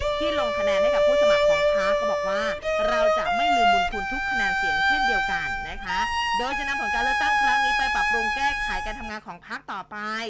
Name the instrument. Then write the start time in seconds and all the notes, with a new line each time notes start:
violin
0.00 D5
2.62 D#5
3.25 F5
3.91 G5
5.87 A#5
6.50 G#5